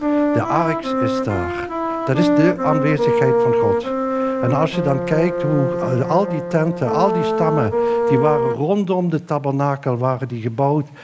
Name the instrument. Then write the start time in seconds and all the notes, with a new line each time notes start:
bassoon
0.00 D4
0.42 E4
0.82 C4
1.28 F4
1.69 E4
2.13 D4
2.57 C4
2.96 A#3
3.82 C4
4.71 F3
6.83 A3
7.70 A#3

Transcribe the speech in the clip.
De arks is daar. Dat is de aanwezigheid van God. En als je dan kijkt hoe al die tenten, al die stammen, die waren rondom de tabernakel, waren die gebouwd